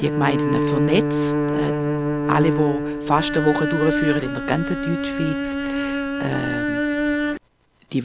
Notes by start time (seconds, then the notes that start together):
0.00 D3
3.15 D4
4.21 C#4
6.31 D4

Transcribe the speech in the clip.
die Gemeinden vernetzt, äh, alle, die fast eine Woche durchführen in der ganzen Deutschschweiz, ähm, die